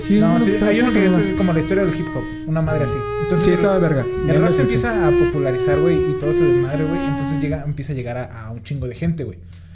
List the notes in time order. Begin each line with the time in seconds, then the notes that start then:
0.00 D#4
2.67 G#4
3.99 F#4
4.91 F4
5.32 F#4
6.23 F4
6.70 C#4